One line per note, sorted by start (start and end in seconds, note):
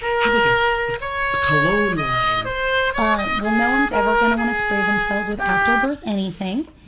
0.01 0.99 A#4
1.00 1.96 C#5
1.96 2.44 D#5
2.44 2.93 C5
2.93 3.17 C#5
3.17 3.41 D#5
3.43 3.91 G#4
3.91 4.37 A#4
4.37 5.34 G#4
5.39 5.87 G4